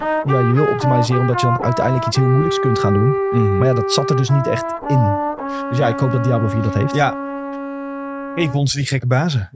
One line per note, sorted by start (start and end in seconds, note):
0.00 0.26 D#4
0.28 0.55 G4
0.56 0.80 G#4
0.80 1.07 D4
1.11 1.33 G4
1.33 1.59 F4
1.61 2.14 E4
2.14 4.28 G4
4.28 4.82 E4
4.84 5.37 D4
5.39 8.58 C#4